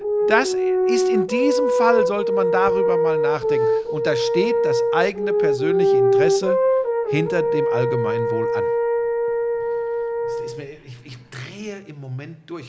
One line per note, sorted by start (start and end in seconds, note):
0.00 0.42 G#4
0.42 1.27 F#4
1.28 2.14 B4
2.15 3.41 A#4
3.41 3.83 A4
3.85 5.14 A#4
5.14 5.57 G#4
5.57 6.41 G4
6.41 6.84 C5
6.84 7.05 A#4
7.05 7.25 G#4
7.25 10.68 A#4